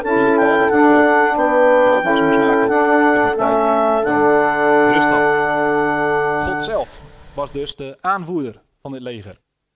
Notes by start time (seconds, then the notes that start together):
0.00 C#4 E4 A4 A5
0.37 G5
0.69 D4 F#5
1.36 B3 B4 G5
2.02 C#4 E4 A4
2.68 D4 F#5
3.35 A3 C#4 E5
4.03 D3 D4 F#5